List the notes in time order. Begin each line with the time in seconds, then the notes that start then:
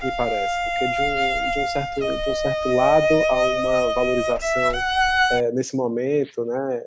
0.00 F5
2.00 D#5
4.41 E5
4.73 F#5